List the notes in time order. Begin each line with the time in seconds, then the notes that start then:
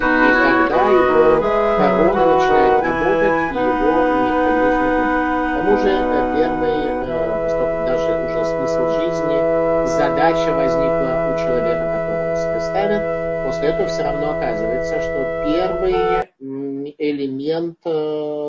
0.00 B2 D#4 F#4 B4
0.33 E4 C#5
0.70 B3 F#4 B4 D#5
1.07 A#3
1.39 G#3 G#4 E5
1.76 F#3
2.12 E3 F#4 F#5
2.46 D#3
2.80 E3 E4 G#5
3.52 B3 D#4 F#5
5.65 B2
7.06 E3 G#4 E5
15.89 A4 F#5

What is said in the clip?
и тогда его корона начинает работать, и его механизмы работают. К тому же э, первый, после того, как даже уже смысл жизни– задача возникла у человека, которую он себе ставит. После этого все равно оказывается, что первый элемент э,